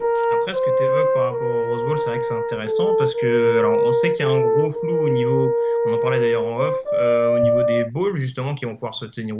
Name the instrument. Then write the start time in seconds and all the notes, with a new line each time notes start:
horn
0.00 A#4
0.52 C5
1.31 A#4
2.64 A4
3.13 A#4
4.18 A4
4.72 A#4
6.56 C5
6.85 D5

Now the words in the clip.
Après, ce que tu évoques par rapport au Rose Bowl, c'est vrai que c'est intéressant parce que, alors, on sait qu'il y a un gros flou au niveau, on en parlait d'ailleurs en off, euh, au niveau des bowls, justement, qui vont pouvoir se tenir